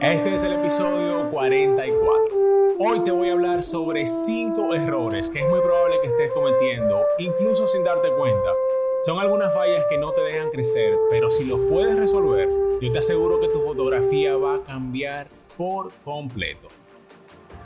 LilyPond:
\new Staff \with { instrumentName = "horn" } { \time 4/4 \tempo 4 = 131 d'2. g'4 | a'4 g'4 f'2 | e'2.~ e'8. c''16~ | c''4~ c''16 ais'8 c''4 d''4 c''16~ |
c''1 | d''2 c''8 ais'8 a'4~ | a'4 g'2. | a'2 g'2 | }